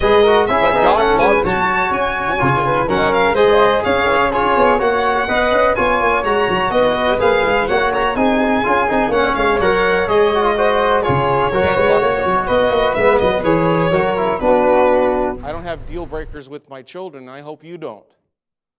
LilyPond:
<<
  \new Staff \with { instrumentName = "violin" } { \time 4/4 \tempo 4 = 125 dis''4 e''4 fis''8 gis''8 a''4 | gis''2 fis''8 f''8 dis''4 | f''4 cis''4 fis''2 | gis''4 ais''4 dis''4 f''4 |
fis''8 ais''8 gis''2 fis''8 f''8 | fis''4 dis''2 cis''4~ | cis''2 dis''4 e''8 dis''8 | cis''2 b'2 | }
  \new Staff \with { instrumentName = "flute" } { \time 4/4 b'8 ais'8 gis'4 a'8 b'8 cis''4~ | cis''4. b'8 ais'4 c''4 | cis''4 gis'4 cis''4 dis''4 | cis''2 b'2 |
cis''4 gis'2 cis''4~ | cis''2 c''4 gis'4 | ais'8 b'8 cis''4 b'2~ | b'4 ais'4 fis'2 | }
  \new Staff \with { instrumentName = "trombone" } { \time 4/4 gis'8 fis'8 e'8 dis'8 cis'4 fis'4~ | fis'4 f'4 cis'4 gis'4~ | gis'4 f'4 fis'4 b'4 | f'4 fis'2 gis'4 |
fis'4 dis'4 f'8 dis'8 cis'4 | ais'4 gis'8 fis'16 f'16 fis'4 f'4 | fis'2. b4 | gis'4 fis'8 e'8 d'2 | }
  \new Staff \with { instrumentName = "tuba" } { \time 4/4 gis4 cis'8 b8 a8 gis8 fis4 | cis'4 cis4 fis4 gis4 | cis'4. b8 ais4 b8 cis'8 | b8 ais8 gis8 fis8 b4 ais8 gis8 |
ais4 c'4 cis'8 c'8 ais8 gis8 | fis4 gis2 cis4 | fis8 gis8 ais8 fis8 b8 ais8 gis8 fis8 | e4 fis4 b2 | }
>>